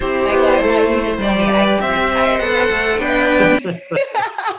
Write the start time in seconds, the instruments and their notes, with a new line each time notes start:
0.00 cello C4 E4, viola G4, violin C5
0.30 cello B3
0.59 cello A3, viola A4
0.89 viola C5
1.17 cello G3 G4, violin D5
1.51 viola B4
1.80 cello C4, viola C5, violin E5
2.39 cello B3 A4, violin F#5
2.70 cello A3
2.98 cello B3 D4, viola B4, violin G5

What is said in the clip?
Michael, I want you to tell me I can retire next year. uh,